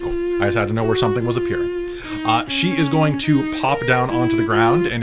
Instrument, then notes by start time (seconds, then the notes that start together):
viola
0.00 F4
0.81 F#4
1.20 F4
2.04 D#4
2.46 C#4
3.22 D#4
3.67 A#4
4.09 E4
4.50 F4